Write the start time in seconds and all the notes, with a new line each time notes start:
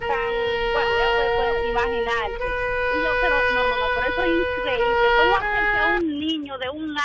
0.01 A#4
2.39 B4
4.78 A#4
5.40 G#4